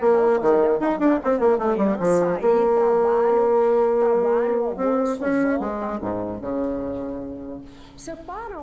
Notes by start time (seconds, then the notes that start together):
0.00 A#3
0.41 D#3
0.79 D#4
0.99 D4
1.24 C4
1.39 A#3
1.58 A3
1.77 G3
1.99 F3
2.41 A#3
4.76 C4
5.20 C#4
5.59 G#3
6.01 G#2
6.41 C#3